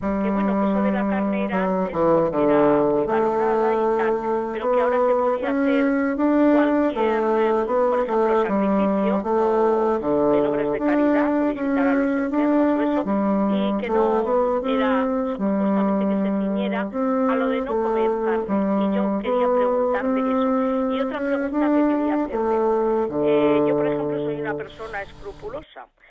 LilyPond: \new Staff \with { instrumentName = "bassoon" } { \time 4/4 \tempo 4 = 78 g2 fis8 e8 d4 | a2 b4 cis'4 | d'4 a4 b8 a8 g4 | a4 d4 d'4 cis'4 |
d'4 g4 a8 b8 c'4 | g2 c'4 a4 | g4 b4 c'4. cis'8 | d'4 a4 d2 | }